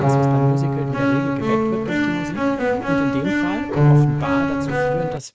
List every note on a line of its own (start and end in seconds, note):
0.00 0.93 C#3
0.93 1.40 C#4
1.40 1.87 A3
1.87 2.34 D4
2.35 2.58 C#4
2.58 2.81 B3
2.82 3.24 C#4
3.24 3.71 D4
3.75 4.21 D3
4.21 4.68 C#4
4.69 5.16 B3